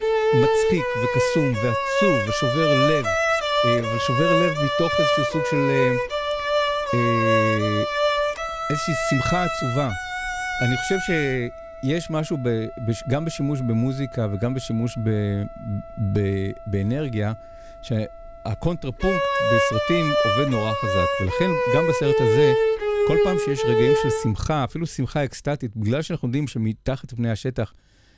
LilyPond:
\new Staff \with { instrumentName = "violin" } { \time 4/4 \tempo 4 = 79 a'4 b'4 cis''4 d''4 | e''8 d''8 cis''4 d''4 b'4 | d''4 cis''4 d''4 e''4~ | e''4 fis''2 e''4~ |
e''1~ | e''1~ | e''4 cis''4 d''4 cis''4 | b'4 a'4 gis'4 a'4 | }